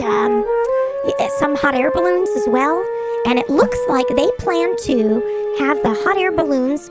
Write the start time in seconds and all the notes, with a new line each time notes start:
0.02 G#4
0.45 A#4
0.65 C5
0.87 C#5
1.74 C5
2.18 G#4
2.62 A#4
3.50 B4
4.41 A#4
4.82 G#4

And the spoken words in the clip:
um, some hot air balloons as well. And it looks like they plan to have the hot air balloons